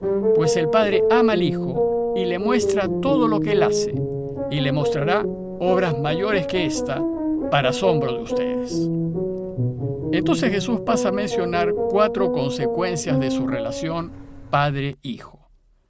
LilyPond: \new Staff \with { instrumentName = "tuba" } { \time 4/4 \tempo 4 = 138 g8 a8 ais4 a4 f4 | ais4. gis8 g8 f8 dis4 | gis4 cis4 cis'8 c'8 ais8 gis8 | fis4 b8 ais8 b8 cis'8 dis'8 b8 |
e'8 dis'8 cis'8 b8 ais4 b4 | e4 fis4 b,8 cis8 dis8 e8 | fis4 b4 ais8 gis8 ais4 | b4 ais4 c'4 cis'4 | }